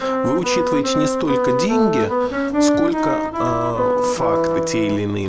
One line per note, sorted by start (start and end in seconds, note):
0.00 0.42 C4
0.42 0.82 B3
0.82 1.24 C4
1.26 1.68 B3
1.68 2.07 A3
2.07 2.28 B3
2.30 2.51 C#4
2.52 2.91 D4
2.91 3.32 D#4
3.32 3.74 E4
3.74 4.16 B3
4.16 4.99 E3